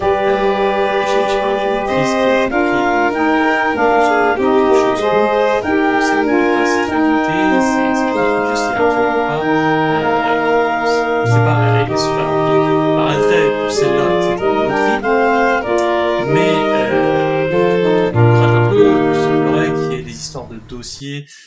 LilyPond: <<
  \new Staff \with { instrumentName = "clarinet" } { \time 4/4 \tempo 4 = 96 d''2. dis''4 | f''4 g''4 f''4 dis''4~ | dis''4 g''4 gis''4 g''4~ | g''4 f''2 g''4 |
f''2. dis''4~ | dis''4 c''4 d''4 dis''8 g''8 | f''4 d''4 dis''4 c''4~ | c''4 ais'4 g'2 | }
  \new Staff \with { instrumentName = "violin" } { \time 4/4 b'2. c''4 | ais'2~ ais'8 gis'8 g'4 | c''4 ais'2. | c''2 ais'2~ |
ais'2~ ais'8 gis'8 g'4~ | g'4 gis'2 ais'4 | c''4 ais'2. | a'4 f'4 dis'2 | }
  \new Staff \with { instrumentName = "saxophone" } { \time 4/4 g'1 | f'4 dis'4 d'4 dis'4 | gis'4 g'4 f'4 dis'4~ | dis'2 d'4 dis'4~ |
dis'2 d'4 dis'4~ | dis'2 f'4 dis'8 d'8 | c'4 f'4 dis'4 g'4 | f'8 dis'8 d'4 ais2 | }
  \new Staff \with { instrumentName = "tuba" } { \time 4/4 g2. c'4 | d'4 dis'4 ais4 c'8 ais8 | gis4 dis'4 d'4 dis'4 | c'4 gis4 ais4 dis4 |
ais2 ais,4 dis4~ | dis4 gis4 g8 f8 g4 | a4 ais4 g4 dis4 | f4 ais,4 dis2 | }
>>